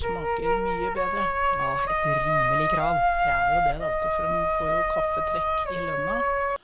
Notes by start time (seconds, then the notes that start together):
0.02 A#4
0.95 C#5
1.87 D#5
2.79 F5
3.78 D#5
5.65 C#5